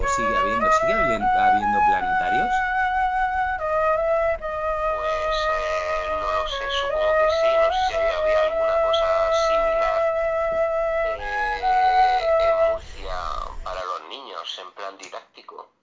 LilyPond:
\new Staff \with { instrumentName = "flute" } { \time 4/4 \tempo 4 = 150 cis''4. dis''8 e''4 fis''4 | gis''4 fis''2.~ | fis''4 dis''4 e''4 dis''4~ | dis''1~ |
dis''16 cis''4 dis''4 e''4 fis''8 e''16~ | e''16 dis''4 e''2~ e''8.~ | e''1 | gis''4 fis''4. e''4. | }